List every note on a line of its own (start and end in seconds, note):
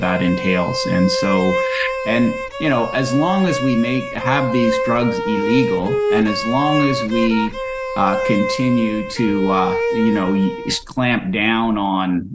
0.00 2.50 C5
2.50 4.17 C#5
4.18 4.98 C5
4.98 5.82 A#4
5.86 6.25 G#4
6.25 7.08 C#5
7.10 7.29 C5
7.29 7.50 A#4
7.52 9.15 C5
9.15 10.81 A#4